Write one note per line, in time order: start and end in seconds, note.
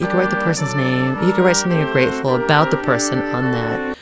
0.00 0.54 G3
0.00 0.56 A#3
0.00 0.56 D4
0.00 0.56 G4
0.54 1.11 F#3
0.54 1.69 D4
0.54 1.40 A4
0.54 1.12 D5
1.12 1.68 G3
1.12 1.68 A#4
1.40 1.96 G4
1.68 2.25 A3
1.68 2.26 C4
1.68 2.24 C5
1.98 2.26 F#4
2.26 2.55 A#3
2.26 3.66 D4
2.26 3.40 G4
2.26 2.83 A#4
2.56 2.81 C4
2.81 3.38 D4
2.81 3.94 A4
3.40 3.94 D3
3.40 3.94 F#4
3.66 3.94 C4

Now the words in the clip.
You can write the person's name. You can write something you're grateful about the person on that.